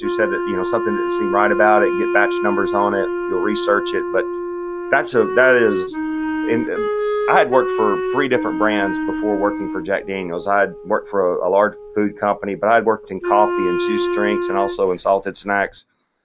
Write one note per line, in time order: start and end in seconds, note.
0.00 5.12 F4
5.12 5.89 F#4
5.89 6.68 D#4
6.71 7.48 G#4
7.48 8.27 F#4
8.29 9.87 D#4
9.87 13.21 G#4
13.21 14.78 F4